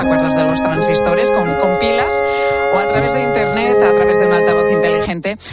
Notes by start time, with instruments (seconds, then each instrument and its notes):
0.00 tuba C4, trombone D#4, horn D#5, trumpet G#5
0.75 tuba G#3, trombone G#4, horn C5
1.45 tuba C#4, horn C#5, trumpet F5
2.94 tuba C#3
3.62 tuba G#3, horn C5, trumpet D#5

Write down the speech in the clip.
acuerdas de los transistores con, con pilas? ¿O a través de Internet, a través de un altavoz inteligente?